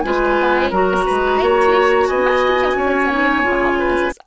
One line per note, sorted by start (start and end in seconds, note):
0.00 0.71 G#3
0.00 0.72 F4
0.00 0.70 B4
0.00 0.68 G#5
0.70 1.05 F#3
0.70 3.10 F#4
0.70 1.04 A#4
0.70 2.07 A#5
1.05 1.41 G#3
1.05 1.39 B4
1.41 2.08 A#3
1.41 2.08 C#5
2.07 2.75 B3
2.07 2.76 D#5
2.07 4.12 G#5
2.75 3.43 C#4
2.75 3.78 C#5
3.10 3.42 D#4
3.42 4.12 C#3
3.42 4.11 F4
3.78 4.12 B4